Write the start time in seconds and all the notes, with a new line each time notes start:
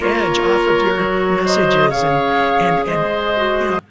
0.00 A#3 F4 A#4 C#5
0.95 F#3 F#4
1.44 C5 D#5
1.90 C#3 G#4 C#5 F5
2.86 G#3 C5 D#5
3.36 F#4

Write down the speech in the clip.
edge off of your messages and, and, and you know,